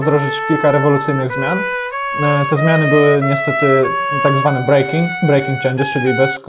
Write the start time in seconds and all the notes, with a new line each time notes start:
0.01 A4
1.29 B4
1.91 C#5
2.55 D#5
3.20 E5
3.83 C#5
4.47 F#5
5.76 G#5
6.06 F#5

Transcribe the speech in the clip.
wdrożyć kilka rewolucyjnych zmian. E, te zmiany były niestety tak zwane breaking, breaking changes, czyli bez,